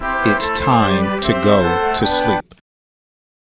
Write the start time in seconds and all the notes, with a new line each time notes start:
0.00 C4 E4 G4 C5
0.19 B3
0.40 A3 A4
0.60 C5
0.78 G3 G4 D5
1.01 B4
1.20 C4 C5 E5
1.62 B3 A4 F#5
1.81 A3
2.01 B3 D4 B4 G5